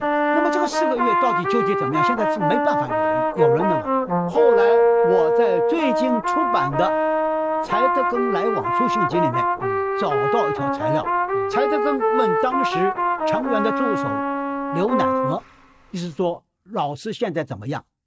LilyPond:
\new Staff \with { instrumentName = "trombone" } { \time 4/4 \tempo 4 = 125 d'4. dis'8 f'4 g'4 | f'8 dis'8 d'4 dis'4 ais8 dis'8 | c'8 f8 ais2. | dis'4 f'4 dis'2 |
f'4 g'4 f'4 dis'8 f'8 | g'4 gis'4 cis'8 dis'8 f'8 g'8 | gis'4 a'4 f'8 fis'8 f'8 dis'8 | cis'2. c'4 | }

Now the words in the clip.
那么这个四个月到底纠结怎么样？现在是没办法有人有人那个。后来我在最近出版的《柴德根来往书信集》里面，嗯，找到一条材料。柴德根问当时成员的助手刘乃和，意思说老师现在怎么样？